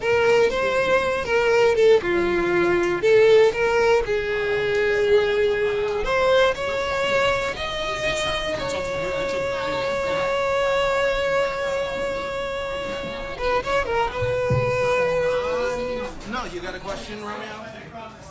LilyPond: \new Staff \with { instrumentName = "violin" } { \time 4/4 \tempo 4 = 119 ais'4 c''4. ais'4 a'8 | f'2 a'4 ais'4 | gis'1 | c''4 cis''2 dis''4~ |
dis''4 cis''2.~ | cis''1~ | cis''2~ cis''8 b'8 cis''8 ais'8 | b'1 | }